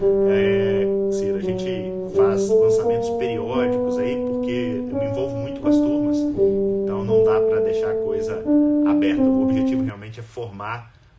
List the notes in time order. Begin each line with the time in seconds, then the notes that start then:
0.00 G3
1.41 F#3
2.13 G3
2.48 A3
2.82 A#3
3.52 B3
4.92 C#4
5.63 D4
6.36 G3
7.07 A3
8.45 D4
9.17 C4